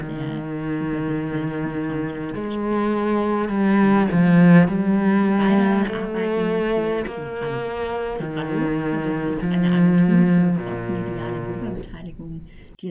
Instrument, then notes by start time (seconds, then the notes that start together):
cello
0.00 D#3
2.34 G#3
3.48 G3
4.11 F3
4.67 G3
5.87 A3
7.06 A#3
8.19 D#3
9.41 F3
10.57 A#2